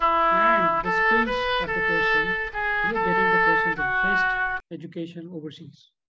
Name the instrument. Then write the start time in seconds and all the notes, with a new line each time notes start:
oboe
0.00 E4
0.84 A4
1.26 B4
1.66 A4
2.53 G#4
2.94 A4
3.76 F#4